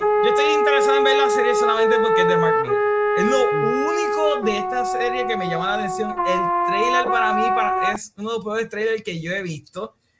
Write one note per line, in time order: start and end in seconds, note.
0.00 1.76 G#4
1.76 2.65 A4
2.67 4.42 G#4
4.42 6.16 F#4
6.16 7.04 F4
7.06 7.95 F#4